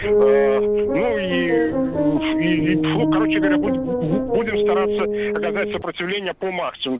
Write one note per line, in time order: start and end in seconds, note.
0.02 0.88 G#3
0.88 1.30 C#4
1.30 1.49 C4
1.49 1.70 A#3
1.72 1.93 C4
1.95 2.14 D4
2.14 2.57 D#4
2.58 2.98 D#3
2.98 3.41 D#4
3.41 3.63 D4
3.65 3.86 C4
3.86 4.07 B3
4.10 4.28 C4
4.28 4.48 A#3
4.48 5.76 G#3